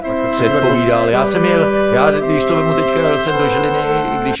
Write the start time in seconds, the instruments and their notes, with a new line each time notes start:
0.00 bassoon C4, clarinet E4, oboe C5, flute E5
0.58 clarinet F4
1.10 bassoon G3, clarinet G4, oboe B4, flute D5
2.18 bassoon C4, oboe C5, flute E5
3.27 bassoon B3, clarinet A4, flute F#5
3.82 bassoon A3